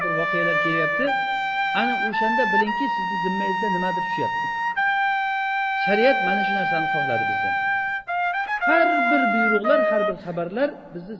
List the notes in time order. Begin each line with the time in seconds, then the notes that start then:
0.00 D5
1.06 G5
2.12 A5
2.66 A#5
4.75 G5
8.07 F5
8.33 G5
8.47 G#5
8.60 F5
9.63 D#5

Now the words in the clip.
bir voqealar kelyapti. Ana o'shanda bilingki sizni zimmangizda nimadir tushyapti. Shariat mana shu narsani xohladi bizdan. Har bir buyruqlar har bir xabarlar bizni